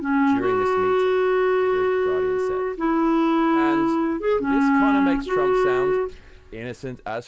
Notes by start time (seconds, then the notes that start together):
0.00 C#4
0.39 F#4
2.77 E4
4.20 G#4
4.40 C#4
5.26 F#4